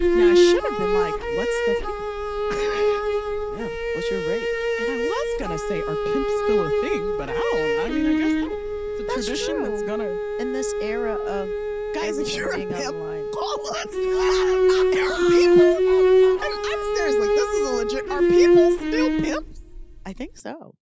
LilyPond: \new Staff \with { instrumentName = "viola" } { \time 4/4 \tempo 4 = 99 f'4 gis'4 ais'4 gis'4~ | gis'2 ais'2~ | ais'4 gis'2. | ais'4 dis'4 gis'2~ |
gis'1~ | gis'2. fis'4~ | fis'4 f'4 fis'4 gis'4~ | gis'4.~ gis'16 fis'16 f'4 dis'4 | }